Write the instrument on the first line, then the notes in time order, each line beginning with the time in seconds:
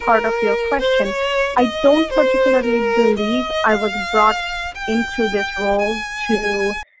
violin
0.00 A#4
0.78 C5
1.03 C#5
1.58 D#5
2.10 C5
2.61 A#4
3.16 D#5
3.68 F5
4.74 G5
5.78 G#5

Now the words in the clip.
part of your question, I don't particularly believe I was brought into this role to